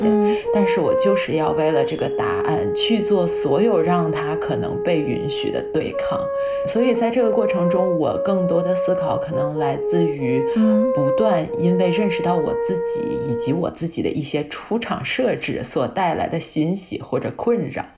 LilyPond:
\new Staff \with { instrumentName = "horn" } { \time 4/4 \tempo 4 = 140 gis'4 ais'4 c''4 ais'4~ | ais'8 gis'2.~ gis'8~ | gis'1~ | gis'4.~ gis'16 cis''2 c''16~ |
c''16 ais'8 c''2 cis''4~ cis''16~ | cis''4.~ cis''16 c''8 ais'8 gis'4 ais'16~ | ais'8. c''2 ais'4~ ais'16~ | ais'1 | }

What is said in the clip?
嗯，但是我就是要为了这个答案去做所有让它可能被允许的对抗。所以在这个过程中，我更多的思考可能来自于，嗯，不断因为认识到我自己以及我自己的一些出场设置所带来的欣喜或者困扰。